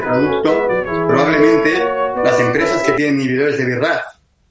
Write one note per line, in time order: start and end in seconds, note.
0.00 0.26 B3
0.00 0.23 D#4
0.00 0.45 F#4
0.00 0.43 B4
0.23 0.45 A3
0.23 0.44 C#4
0.45 0.67 G#3
0.45 0.86 B3
0.45 0.66 E4
0.45 0.68 E5
0.66 0.87 F#3
0.66 0.85 F#4
0.66 0.84 D5
0.84 1.30 E3
0.84 1.71 E4
0.84 1.27 G#4
0.84 1.06 C#5
1.08 1.29 D5
1.30 1.75 A3
1.30 1.73 A4
1.30 2.15 C#5
1.71 2.14 A#3
1.71 2.57 F#4
1.71 2.15 C#5
2.14 2.56 B3
2.14 2.56 B4
2.14 2.58 D5
2.56 2.98 C#4
2.56 2.98 E4
2.56 2.77 A4
2.56 2.98 E5
2.81 2.98 G4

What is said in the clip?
producto probablemente las empresas que tienen inhibidores de BRAF